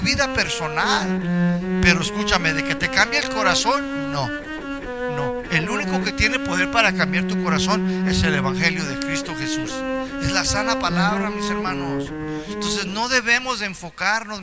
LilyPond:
\new Staff \with { instrumentName = "cello" } { \time 4/4 \tempo 4 = 149 cis'8 c'8 ais4 gis8 fis8 f4 | fis4 gis4 cis'4 c'8 ais8 | c'4 cis'4. d'8 dis'8 cis'8 | b4. ais8 gis8 fis8 cis'4~ |
cis'4 fis2.~ | fis2 cis'4 dis'4 | c'4 cis'4 c'4 f8 g8 | gis4 cis4 dis4 gis4 | }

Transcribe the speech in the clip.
vida personal. Pero escúchame, de que te cambie el corazón, no. No. El único que tiene poder para cambiar tu corazón es el Evangelio de Cristo Jesús. Es la sana palabra, mis hermanos. Entonces no debemos de enfocarnos,